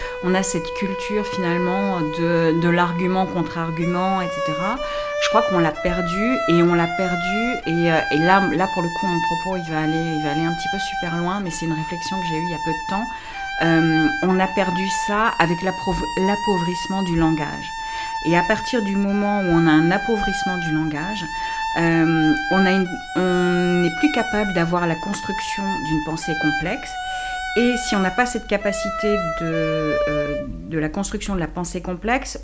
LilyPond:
\new Staff \with { instrumentName = "violin" } { \time 4/4 \tempo 4 = 63 b'1 | cis''4 d''4 e''4 f''4 | g''4 a''4 g''2 | a''2 g''4 a''4 |
ais''2 a''2 | g''2 a''4 g''4 | fis''2 a''4. g''8 | fis''2 e''4 d''4 | }